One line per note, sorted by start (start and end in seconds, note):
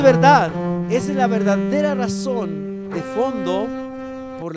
0.00 0.49 E3
0.51 0.96 F3
0.96 2.93 G3
2.96 4.42 C4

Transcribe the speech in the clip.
verdad, esa es la verdadera razón de fondo por